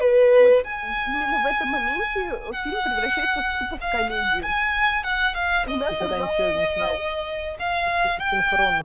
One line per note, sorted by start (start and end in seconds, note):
0.00 0.63 B4
0.64 2.51 G#5
2.51 3.78 F#5
3.80 4.10 F5
4.10 4.41 F#5
4.42 5.03 G#5
5.03 5.34 F#5
5.34 5.66 F5
5.67 7.57 D#5
7.59 8.19 F5
8.19 8.82 G5